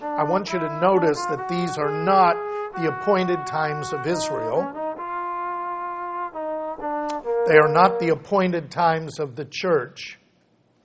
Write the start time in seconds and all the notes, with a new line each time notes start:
0.00 D4
0.46 E4
0.92 D4
1.15 F4
1.37 F#4
1.80 G#4
2.73 F#4
4.09 D#4
4.54 C#4
4.73 D#4
4.97 F4
6.33 D#4
6.80 D4
7.23 A#3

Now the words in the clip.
I want you to notice that these are not the appointed times of Israel. They are not the appointed times of the church.